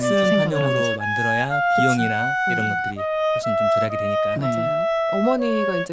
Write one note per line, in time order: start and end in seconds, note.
0.00 0.49 D5
0.51 0.98 C#5
0.98 1.47 G#5
1.48 1.96 F5
1.96 2.94 F#5
2.95 3.42 D#5
3.42 3.88 E5
3.88 4.37 D#5
4.41 5.38 E5
5.38 5.86 C#5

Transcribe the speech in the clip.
쓰는 하면서. 만들어야 비용이나 이런 음. 것들이 훨씬 좀 절약이 되니까. 네. 맞아요. 어머니가 이제